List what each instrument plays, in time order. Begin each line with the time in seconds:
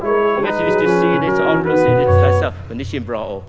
0.00 tuba G#3, trombone E4, trumpet C#5
0.06 horn A#4
0.21 horn G#4
0.34 horn G4
0.44 trombone D#4, horn G#4, trumpet B4
0.65 tuba F#3
0.83 tuba F3, trombone C#4
1.13 tuba C#3
1.24 tuba F#3, horn F#4, trumpet A#4
1.45 tuba E3
1.64 tuba D#3, trombone B3, trumpet B4
1.86 tuba B2
2.06 tuba F#2, trumpet C#5